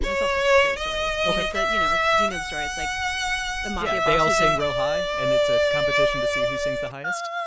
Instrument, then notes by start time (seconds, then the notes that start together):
violin
0.03 C#5
0.76 D#5
1.54 E5
2.30 F#5
3.85 E5
4.59 D5